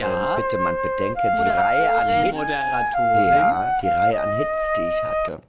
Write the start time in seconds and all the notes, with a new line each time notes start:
0.00 C5
1.14 F5
2.34 G#5
2.93 F5
3.51 F#5
3.82 F5
4.11 D#5